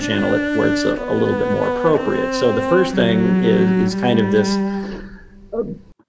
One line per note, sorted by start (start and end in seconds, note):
0.00 0.97 D4
0.97 1.95 B3
1.96 2.92 C4
2.92 3.91 F#3
3.92 4.90 G3